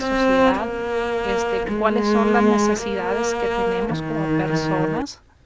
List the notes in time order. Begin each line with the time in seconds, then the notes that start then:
0.00 C4
0.55 A#3
1.68 G#3
2.77 A#3
3.90 D#3